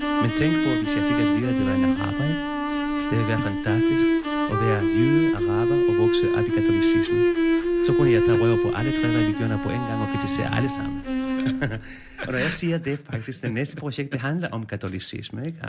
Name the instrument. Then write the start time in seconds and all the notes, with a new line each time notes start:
viola
0.00 D4
0.27 D#4
0.84 D4
1.42 C4
1.96 D4
3.66 E4
4.23 D4
4.51 G4
4.80 E4
5.37 F4
6.49 E4
7.07 F4
7.35 E4
7.61 F4
8.77 D#4
9.32 C#4
11.04 C4